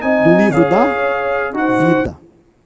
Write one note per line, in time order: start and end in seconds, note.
0.00 0.53 C4
0.00 0.51 D#4
0.00 0.50 D#5
0.00 0.51 G#5
0.50 1.53 C#4
0.50 1.53 G#4
0.50 1.52 C#5
0.50 1.54 F5
1.53 2.04 D#4
1.53 2.05 F#4
1.53 2.05 C5
1.53 2.05 F#5